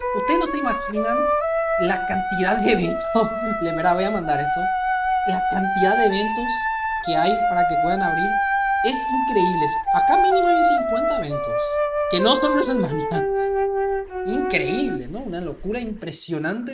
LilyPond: \new Staff \with { instrumentName = "flute" } { \time 4/4 \tempo 4 = 128 b'4 cis''4 d''4 e''4 | fis''2 e''2~ | e''4 fis''2. | g''4 a''2 f''4~ |
f''4 g''2 a''4~ | a''4 g''4 f''4 e''4 | d''2 c''4 b'8 a'8 | g'2 fis'2 | }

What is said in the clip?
Ustedes no se imaginan la cantidad de eventos, le voy a mandar esto, la cantidad de eventos que hay para que puedan abrir es increíble. Acá mínimo hay 50 eventos que no son WrestleMania. Increíble, ¿no? Una locura impresionante